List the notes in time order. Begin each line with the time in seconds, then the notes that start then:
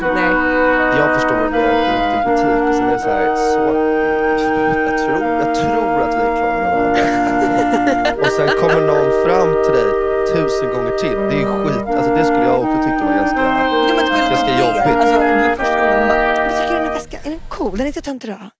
0.00 B3 D#4 F#4 B4
0.76 D#5
1.51 A#3 B4 F5
1.85 G#3
2.23 A#3 D4 A#4
2.59 F#5
2.98 D#3 D#4
3.72 G5
5.19 A#3 F5
6.71 A#2 D4
8.14 D#3 G4 D#5
11.15 G3
11.84 A#3 D4 F5
12.57 D#4 G5
12.98 D4
13.34 C4 C5
13.69 A#3
14.09 G#3 F5
14.82 A#3 D4 A#4
15.19 G#4
15.57 D#3 A#3 G4 D#5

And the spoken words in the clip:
nej. jag förstår vad du menar, gå runt i en butik och sen är det så här, så, jag, tror, jag tror att vi är klara med varandra här nu. Och sen kommer någon fram till dig tusen gånger till. Det är ju skit, alltså det skulle jag också tycka var ganska... Jo, men det var ju lite Ganska weird. jobbigt. Alltså, det var första gången hon bara, men tycker du den här väskan, är den cool? Den är inte töntig då?